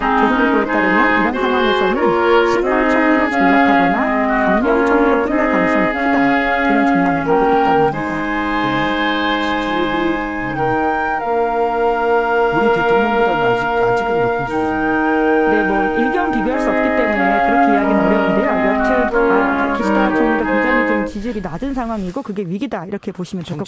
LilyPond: <<
  \new Staff \with { instrumentName = "flute" } { \time 4/4 \tempo 4 = 91 gis'8 ais'8 c''4 gis'4 cis''4 | dis''4 f''4 dis''4 cis''4 | dis''4 f''2 g''4 | gis''1 |
g''4 f''2.~ | f''2 g''2~ | g''4 dis''4 f''4 dis''4~ | dis''4 cis''2 c''4 | }
  \new Staff \with { instrumentName = "oboe" } { \time 4/4 dis'4 gis'4 c''4 ais'4 | gis'2~ gis'8 fis'8 f'4 | gis'2. ais'4 | c''1 |
ais'1~ | ais'1~ | ais'4 gis'2 ais'4 | gis'8 fis'8 f'4 ais'8 g'8 gis'4 | }
  \new Staff \with { instrumentName = "clarinet" } { \time 4/4 c'8 cis'8 dis'4 fis'4 f'4 | dis'4 cis'4 c'4 cis'4 | dis'4 cis'2. | dis'1~ |
dis'4 d'2.~ | d'2 dis'2~ | dis'2 cis'2 | c'4 cis'4 dis'2 | }
  \new Staff \with { instrumentName = "bassoon" } { \time 4/4 gis2. ais4 | c'4 cis'4 gis4 ais4 | c'4 cis'2 ais4 | gis1 |
dis4 ais2.~ | ais2 dis2~ | dis4 c'4 cis'4 g4 | gis4 ais8 gis8 g8 dis8 gis4 | }
>>